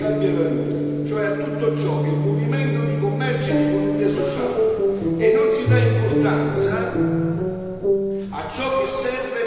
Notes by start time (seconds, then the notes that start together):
0.00 D3
3.49 D4
4.16 C#4
4.36 B3
4.54 A3
4.78 G3
5.01 E3
5.19 A3
5.65 A2
6.09 D3
6.54 G3
6.70 F#3
6.94 E3
7.38 F#3
7.82 G3